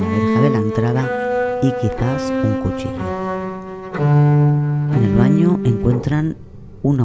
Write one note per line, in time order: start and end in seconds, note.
0.00 0.98 A3
1.01 1.99 B3
2.00 2.97 C4
2.97 3.96 F#3
3.97 4.94 D3
4.94 5.92 G3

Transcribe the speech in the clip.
la verja de la entrada y quizás un cuchillo. En el baño encuentran una